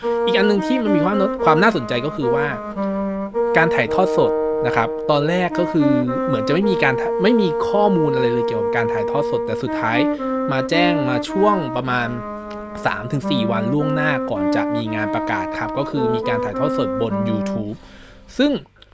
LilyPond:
\new Staff \with { instrumentName = "bassoon" } { \time 4/4 \tempo 4 = 109 ais4 dis'8 d'8 c'8 ais8 gis4 | ais8 gis8 g4 ais4 dis4~ | dis2 dis'8 d'8 c'4 | ais1~ |
ais4. dis'8 d'8 c'4 d'8~ | d'8 dis'4 gis2~ gis8 | g4 c'4 d'4 dis'4~ | dis'4 a8 b8 c'4 g4 | }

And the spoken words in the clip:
อีกอันหนึ่งที่มันมีความความน่าสนใจก็คือว่าการถ่ายทอดสดนะครับ ตอนแรกก็คือเหมือนจะไม่มีการไม่มีข้อมูลอะไรเลยเกี่ยวกับการถ่ายทอดสด แต่สุดท้ายมาแจ้งมาช่วงประมาณ 3-4 วันล่วงหน้าก่อนจะมีงานประกาศครับ ก็คือมีการถ่ายทอดสดบน YouTube ซึ่ง